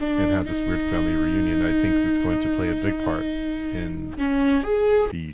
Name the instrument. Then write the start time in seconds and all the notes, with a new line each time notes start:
viola
0.00 D4
0.45 D#4
4.17 C#4
4.63 G#4